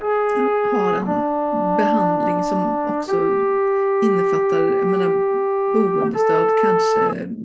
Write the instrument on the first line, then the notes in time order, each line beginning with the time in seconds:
trombone
0.00 G#4
1.05 D4
3.07 G4
6.13 A4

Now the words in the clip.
har en behandling som också innefattar jag menar, boendestöd, kanske